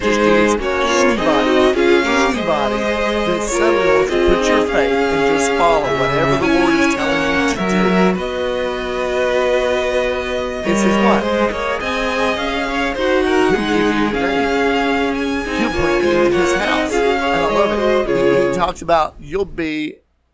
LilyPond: <<
  \new Staff \with { instrumentName = "violin" } { \time 4/4 \tempo 4 = 103 c''4 cis''4 dis''4 f''4 | dis''2 cis''4 dis''4 | f''2 e''4 gis''4 | fis''4 e''4 dis''2~ |
dis''1~ | dis''16 gis''4 f''4 fis''4.~ fis''16~ | fis''16 f''4.~ f''16 gis''2 | fis''4 f''4 dis''4 cis''4 | }
  \new Staff \with { instrumentName = "violin" } { \time 4/4 gis'4 fis'8 f'8 dis'4 gis'8 ais'8 | c''2 ais'4 gis'4~ | gis'2. cis''4~ | cis''4 ais'4 b'2~ |
b'2~ b'16 cis''4 c''8 cis''16~ | cis''16 dis''4. cis''8 c''8 ais'8 gis'8.~ | gis'2. cis''8 c''8 | cis''8 dis''8 gis'8 cis''4 c''8 gis'4 | }
  \new Staff \with { instrumentName = "viola" } { \time 4/4 dis'4 cis'4 gis'8 fis'8 f'8 g'8 | gis'2 f'8 fis'8 f'8 dis'8 | cis'2. e'4 | cis'4 fis'2.~ |
fis'2~ fis'16 ais'4 gis'8.~ | gis'2~ gis'16 fis'4 dis'8.~ | dis'16 cis'2~ cis'16 dis'8 f'4~ | f'8 dis'8 f'16 fis'16 gis'4 fis'8 f'4 | }
  \new Staff \with { instrumentName = "cello" } { \time 4/4 gis4 ais4 c'4 cis'4 | gis2 ais4 c'4 | cis'2 cis4 cis'4 | ais4 fis4 b2~ |
b2~ b16 g4 gis8 ais16~ | ais16 c'4 cis'4 dis'4 gis8.~ | gis16 cis'2~ cis'16 c'8 ais8 gis8 | ais8 c'8 cis'4 gis4 cis4 | }
>>